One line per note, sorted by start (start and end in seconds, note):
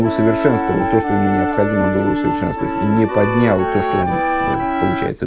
0.00 1.01 C#4
0.00 1.03 E4
0.00 3.03 A4
0.00 0.49 E5
0.49 0.74 F#5
0.77 1.02 G5
1.01 2.53 D4
1.01 2.55 D4
1.01 1.52 F#5
1.52 2.03 D5
2.04 3.57 A5
2.54 3.05 C#4
2.54 3.06 E4
3.03 3.55 B3
3.03 4.07 F#4
3.03 3.53 D5
3.55 4.06 A3
3.55 4.05 C#5
3.55 5.09 G5
4.05 4.56 B3
4.05 5.09 E4
4.05 4.56 D5
4.56 5.07 C#4
4.56 5.09 E5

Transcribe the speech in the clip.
усовершенствовал то, что ему необходимо было усовершенствовать, и не поднял то, что он, э, получается,